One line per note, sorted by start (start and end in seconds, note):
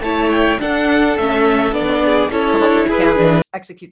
0.00 0.57 A3
0.00 0.59 E4
0.00 0.60 C#5
0.00 0.29 A5
0.30 0.59 G5
0.59 1.16 D4
0.59 1.17 D4
0.59 2.04 A4
0.59 1.17 F#5
1.17 1.72 A3
1.17 1.73 C#4
1.17 1.73 E5
1.72 2.29 B3
1.72 2.30 D4
1.72 2.30 D5
2.05 2.31 G#4
2.30 2.58 C#4
2.30 3.15 E4
2.30 2.87 A4
2.30 2.89 C#5
2.58 2.87 D4
2.87 3.17 E4
2.87 3.42 G#4
2.87 3.42 B4
3.15 3.42 E3
3.15 3.42 D4